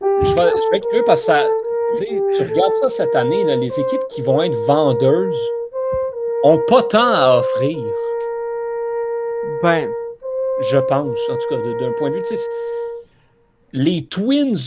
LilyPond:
\new Staff \with { instrumentName = "horn" } { \time 4/4 \tempo 4 = 147 g'4 a'4 ais'4 a'4 | ais'4 g'4 a'4 ais'4~ | ais'4 c''4 ais'2~ | ais'2 c''4 ais'4~ |
ais'4 c''2 ais'4~ | ais'1~ | ais'4 c''2 ais'4~ | ais'1 | }